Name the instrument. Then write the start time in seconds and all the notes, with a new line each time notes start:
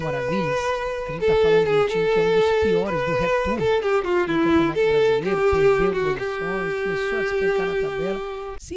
violin
0.00 B4
1.20 A4
1.65 G#4
1.89 A4
2.86 B4
3.59 A4
3.82 G4
4.04 F4
4.27 E4
4.74 A4
5.24 G4
5.93 F#4
6.18 G4